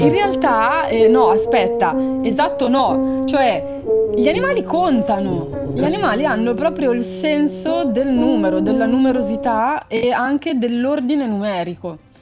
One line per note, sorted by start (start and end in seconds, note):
0.00 0.22 A#3
0.23 0.46 C4
0.46 0.94 C#4
0.97 1.44 A3
1.44 1.90 A#3
1.90 2.38 C4
2.38 2.86 C#4
2.88 3.34 C4
3.34 3.82 C#4
3.86 4.06 A3
4.06 4.30 G#3
4.33 4.91 F#3
4.91 5.27 C#4
5.28 5.52 C#3
5.52 5.64 C#4
5.65 5.77 C#3
5.78 7.66 F#3
7.66 8.14 C#4
8.16 8.64 D#4
8.65 9.13 C4
9.13 9.60 C#4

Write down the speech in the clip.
in realtà eh, no, aspetta, esatto no, cioè gli animali contano. Gli Ah, sì. animali hanno proprio il senso del numero, della numerosità e anche dell'ordine numerico.